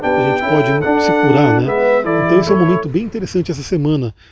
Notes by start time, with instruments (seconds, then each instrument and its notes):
0.00 tuba B3, trombone D4, horn G4, trumpet G5
0.40 tuba C#4, trombone E4, horn A4
0.81 trombone D4, tuba D4, trumpet F#5
1.64 tuba G#3, trombone B3, horn B4, trumpet E5
2.03 tuba E3, trombone E4, horn A4, trumpet D5
2.26 horn G#4
2.45 tuba A3, horn A4, trumpet C#5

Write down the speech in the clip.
a gente pode se curar, né? Então esse é um momento bem interessante essa semana,